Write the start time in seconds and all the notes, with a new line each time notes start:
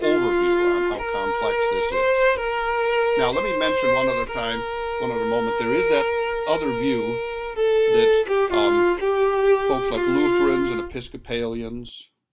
0.00 F4
0.98 A#4
1.91 C5
2.36 A#4
3.32 C5
4.27 A#4
7.55 A4
8.27 G4
8.50 F4
9.00 G4
9.95 F4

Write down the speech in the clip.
overview on how complex this is. Now, let me mention one other time, one other moment. There is that other view that um, folks like Lutherans and Episcopalians,